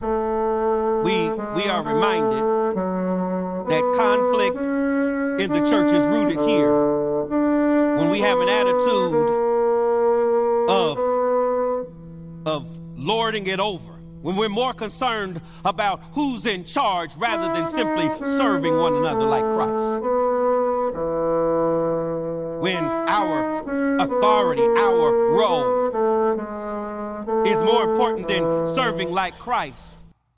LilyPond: \new Staff \with { instrumentName = "bassoon" } { \time 4/4 \tempo 4 = 66 a4. gis8 a4 fis4 | b4 cis'4 d'4 d4 | d'4 b4 ais2 | b4 e2.~ |
e2. e'8 dis'8 | cis'8 b8 a4 b4 e4~ | e4 e'8 dis'8 cis'8 b8 ais4 | b8 a8 gis4 a4 e4 | }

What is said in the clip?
we, we are reminded that conflict in the church is rooted here when we have an attitude of, of lording it over when we're more concerned about who's in charge rather than simply serving one another like Christ. When our authority, our role is more important than serving like Christ,